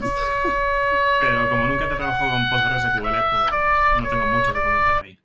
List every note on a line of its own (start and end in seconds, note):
0.00 2.00 C#5
2.00 3.00 F#5
3.03 3.51 E5
3.51 4.01 D5
4.03 4.53 C#5
4.53 5.01 D5